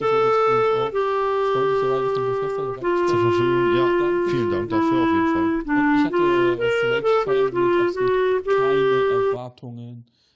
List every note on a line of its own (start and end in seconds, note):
0.00 0.92 A4
0.92 2.79 G4
2.81 4.68 F4
4.68 5.62 E4
5.65 6.09 D4
6.09 6.56 F4
6.57 7.02 A#4
7.02 7.25 A4
7.26 7.49 G4
7.52 7.93 F4
7.93 8.39 F#4
8.45 9.36 G4